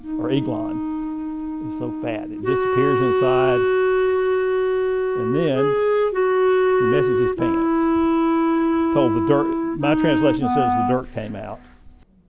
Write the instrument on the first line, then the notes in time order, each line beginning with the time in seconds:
clarinet
0.00 D#4
2.43 F#4
5.52 G#4
6.12 F#4
7.36 E4
9.78 D#4
10.38 B3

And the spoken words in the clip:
or Eglon is so fat, it disappears inside. And then he messes his pants. Told the dirt, my translation says the dirt came out.